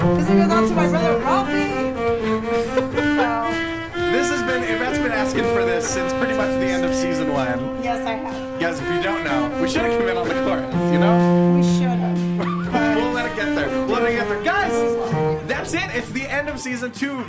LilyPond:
\new Staff \with { instrumentName = "double bass" } { \time 4/4 \tempo 4 = 123 f8 g8 a8 f8 ais8 c'8 d'8 c'8 | ais8 a8 ais8 c'8 d'4 e'4 | f'4. e'8 d'8 c'8 ais4 | c'1~ |
c'2 f'8 e'8 d'8 c'8 | ais4 c'4 f2~ | f2 d'4 dis'8 d'8 | c'8 ais8 gis4 ais4 dis4 | }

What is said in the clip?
This one goes out to my brother Rafi. So, This has been, Yvette's been asking for this since pretty much the end of season one. yes, I have. Guys, if you don't know, we should have come in on the chorus, you know? We should have. But We'll let it get there. We'll let it get there. Guys, We will. that's it. It's the end of season two.